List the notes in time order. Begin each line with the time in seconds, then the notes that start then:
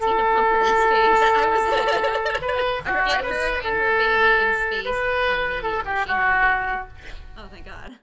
0.00 A4
2.41 B4
2.85 F#4
3.22 B4
3.63 A4
4.84 B4
5.62 A4
5.85 G4
6.07 F#4